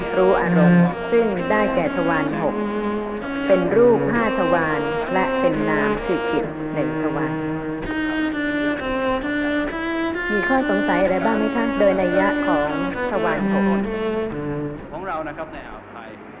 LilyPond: \new Staff \with { instrumentName = "cello" } { \time 4/4 \tempo 4 = 130 ais4 f4 ais4 c'4 | cis'4 gis2 cis'4 | cis4 c'4 ais4 c'4 | gis4 ais4 dis2~ |
dis4 dis'4 d'4 c'4 | d'4 e'4 f'4 d'4 | cis'2 d'4. cis'8 | b8 a8 g4 a4 d4 | }